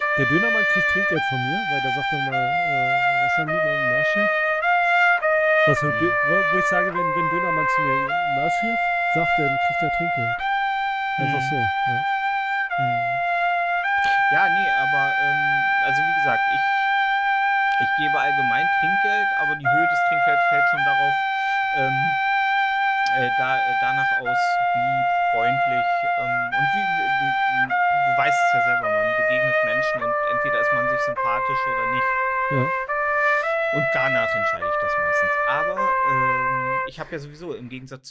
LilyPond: \new Staff \with { instrumentName = "trumpet" } { \time 4/4 \tempo 4 = 52 d''4 g''4 f''4 dis''4 | f''8 dis''8 d''4 c''4 f''4~ | f''4 g''2 f''4 | g''1~ |
g''4 f''4 g''2~ | g''4 f''2 g''4 | f''4 dis''4 d''4 c''4~ | c''8 d''8 e''4 d''4 c''4 | }